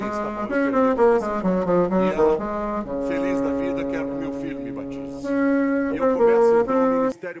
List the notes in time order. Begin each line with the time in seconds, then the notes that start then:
0.00 G#3
0.48 C#4
0.71 C4
0.96 A#3
1.19 G#3
1.43 F#3
1.65 F3
1.89 F#3
2.16 D#3
2.37 G#3
2.84 C#3
5.22 C#4
5.99 C4
6.17 A#3
6.66 C4